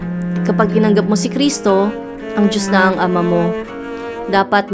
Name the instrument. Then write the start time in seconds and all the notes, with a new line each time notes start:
cello
0.00 F3
1.46 A#3
2.20 A3
2.57 G3
2.93 A3
3.65 A#3